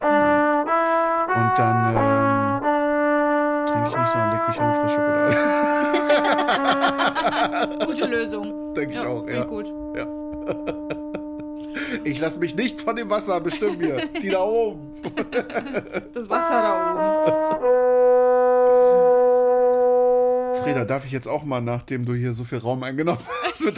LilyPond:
\new Staff \with { instrumentName = "trombone" } { \time 4/4 \tempo 4 = 92 d'4 e'4 fis'4 cis'4 | d'2 e'4 d'4~ | d'2 cis'4 d'4~ | d'1~ |
d'1~ | d'1~ | d'4 e'4 dis'4 b4~ | b1 | }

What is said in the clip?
Ja. Und dann ähm, trinke ich nicht, sondern leg mich hin auf Frischschokolade. Gute Lösung. Denke ich auch, klingt ja. gut. Ja. Ich lasse mich nicht von dem Wasser bestimmen hier. Die da oben. Das Wasser da oben. Freda, darf ich jetzt auch mal, nachdem du hier so viel Raum eingenommen hast mit